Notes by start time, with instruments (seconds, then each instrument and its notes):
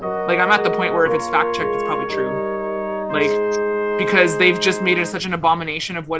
0.00 tuba F#3, trombone F#4, horn A#4, trumpet D#5
0.52 tuba G#3
1.03 tuba A#3, trombone F4, trumpet C#5
1.58 tuba G#3
2.07 tuba G3, trombone D#4
3.08 tuba G#3, horn G#4, trumpet C5